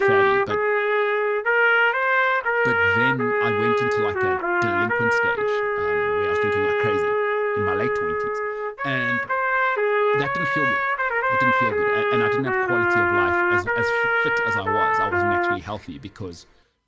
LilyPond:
\new Staff \with { instrumentName = "trumpet" } { \time 4/4 \tempo 4 = 123 g'4 gis'2 ais'4 | c''4 ais'4. gis'4.~ | gis'8 fis'8 f'4 ais'4 gis'4~ | gis'1~ |
gis'2 cis''4 c''4 | gis'4 cis''4. c''16 ais'16 c''4 | gis'4. fis'8 f'2 | ais'2 a'4 f'4 | }